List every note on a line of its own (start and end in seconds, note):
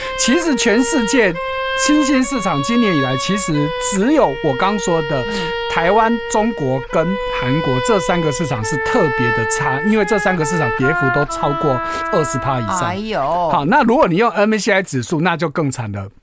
0.00 0.44 C5
0.45 1.34 A#4
1.34 2.22 C5
2.22 3.53 C#5
3.53 3.97 B4
4.00 6.87 A#4
6.89 8.61 B4
8.61 9.93 A4
9.95 10.38 G#4
10.38 10.80 A4
10.80 11.25 F4
11.27 13.03 E4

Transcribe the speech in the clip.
其实全世界。新兴市场今年以来，其实只有我刚说的台湾、中国跟韩国这三个市场是特别的差，因为这三个市场跌幅都超过二十趴以上。哎呦，好，那如果你用 MSCI 指数，那就更惨了。